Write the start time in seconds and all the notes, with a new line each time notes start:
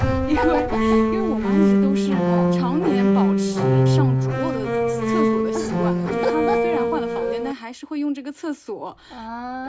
0.00 C4
0.33 B3
0.70 A3
1.42 G3
2.12 F3
2.87 G3
3.58 C3
4.30 C4
4.64 A#3
4.99 A3
5.71 F3
6.09 A#3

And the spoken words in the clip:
因为因为我妈一直都是常年保持上主。卧的厕所的习惯的，就是他们虽然换了房间，但还是会用这个厕所啊。